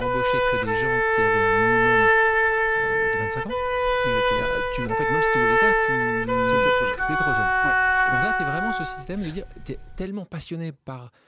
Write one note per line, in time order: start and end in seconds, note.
0.00 0.66 B4
0.66 3.45 A4
3.49 4.88 B4
4.89 6.27 A4
6.27 6.97 B4
6.97 9.06 F#4